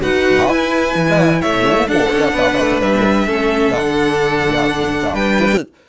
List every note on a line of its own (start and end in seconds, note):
0.00 0.48 D#4
0.00 0.47 F#4
0.00 1.40 B4
0.00 0.49 F#5
0.48 0.95 E4
0.48 1.88 E4
0.48 1.41 G#5
0.95 1.41 E3
1.40 1.87 A3
1.40 1.87 C#5
1.40 1.87 E5
1.87 2.10 D4
1.87 3.27 D4
1.87 2.33 A4
1.87 2.80 F#5
2.10 2.32 C#4
2.32 2.55 B3
2.32 3.26 B4
2.59 2.82 A3
2.82 3.27 G3
2.82 3.75 E5
3.27 3.73 A3
3.27 3.74 C#4
3.27 5.13 A4
3.73 5.12 D3
3.73 5.57 D4
3.73 5.14 F#5
5.12 5.57 G3
5.12 5.57 B4
5.12 5.57 G5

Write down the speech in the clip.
好，那如果要达到这个愿景，那你要营造，就是